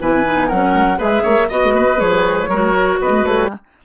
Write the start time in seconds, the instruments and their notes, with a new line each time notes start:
0.00 bassoon E3, clarinet E4, oboe B4, flute G#5
0.24 clarinet D#4
0.47 bassoon F#3, clarinet C#4, oboe A#4, flute F#5
0.97 bassoon G#3, clarinet G#4, oboe B4, flute E5
1.22 bassoon A#3, oboe C#5
1.49 bassoon B3, clarinet F#4, oboe D#5, flute D#5
1.74 oboe B4
1.96 bassoon F3, clarinet G#4, flute C#5
2.47 bassoon F#3, clarinet F#4, oboe A#4
3.00 bassoon B3, oboe B4, flute D#5
3.24 bassoon A3, flute C#5